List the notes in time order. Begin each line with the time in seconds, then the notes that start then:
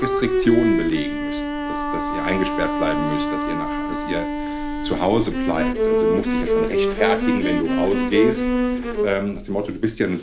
0.00 G4
0.23 F#4
0.44 E4
0.94 D4
5.32 C4
5.56 B3
5.76 A3
6.24 B3
6.46 A3
6.71 G3
6.96 A3
7.19 B3
7.41 D4
7.65 C4
7.92 B3
8.12 A3
8.35 B3
8.83 A#3
8.94 G#3